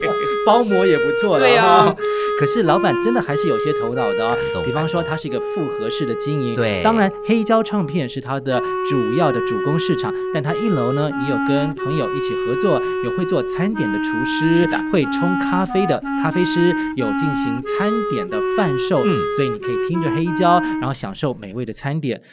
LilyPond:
\new Staff \with { instrumentName = "clarinet" } { \time 4/4 \tempo 4 = 92 gis'4 ais'4 gis'8 g'8 gis'4 | f'4 gis'4 ais'2 | gis'1~ | gis'4 fis'2. |
gis'4 cis'4 fis'2~ | fis'4 dis'2 cis'4 | b8 cis'8 dis'4 cis'4 gis'4 | fis'4 gis'4 fis'8 e'8 dis'4 | }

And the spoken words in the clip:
包膜也不错，对呀。可是老板真的还是有些头脑的哦。比方说，他是一个复合式的经营，对。当然，黑胶唱片是他的主要的主攻市场，但他一楼呢也有跟朋友一起合作，有会做餐点的厨师，会冲咖啡的咖啡。啡师有进行餐点的贩售，嗯，所以你可以听着黑胶，然后享受美味的餐点。